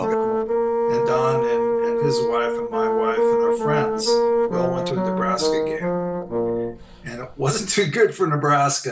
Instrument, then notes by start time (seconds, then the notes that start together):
bassoon
0.00 A3
0.47 A#3
2.70 A3
3.14 A#3
3.58 A3
4.04 A#3
4.49 F3
4.94 F#3
5.38 D#3
5.79 F3
6.29 A#2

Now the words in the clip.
months ago, and Don and and his wife and my wife and our friends, we all went to a Nebraska game, and it wasn't too good for Nebraska.